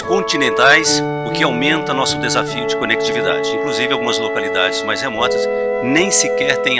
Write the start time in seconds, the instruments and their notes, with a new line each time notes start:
0.00 tuba A3, trombone E4, horn A4, trumpet C#5
0.83 tuba D3, trombone D4, trumpet F#5
1.24 tuba E3
1.65 tuba F#3
2.08 tuba D3
2.47 tuba A3, trombone C#4, trumpet E5
5.13 tuba G#3, trombone B3, horn B4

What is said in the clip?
continentais, o que aumenta nosso desafio de conectividade. Inclusive, algumas localidades mais remotas nem sequer têm